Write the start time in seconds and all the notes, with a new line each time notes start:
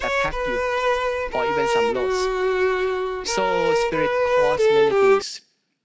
0.00 C#5
0.31 B4
1.31 A#4
1.94 F#4
3.26 A#4
3.92 B4
4.57 A4
4.90 G4